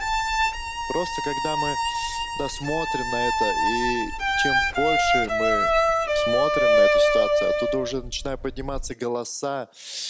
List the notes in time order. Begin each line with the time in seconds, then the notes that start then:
0.00 A5
0.53 A#5
2.64 A5
4.19 G5
4.74 F5
5.28 E5
6.07 D5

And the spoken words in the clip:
Просто когда мы да, смотрим на это, и чем больше мы смотрим на эту ситуацию, оттуда уже начинают подниматься голоса,